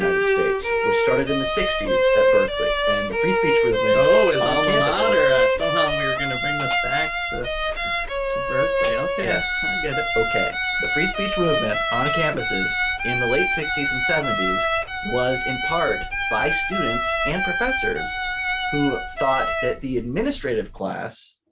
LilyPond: \new Staff \with { instrumentName = "violin" } { \time 4/4 \tempo 4 = 97 g'4 ais'4 dis''4 c''4 | d''4 ais'4 c''4 d''4 | c''4 d''8 dis''8 f''2 | dis''8 f''8 cis''2 fis''4 |
f''4 fis''4 dis''4 e''4 | fis''4 g''4 fis''4 e''4 | fis''2 g''4 e''4 | g''4 fis''2 e''4 | }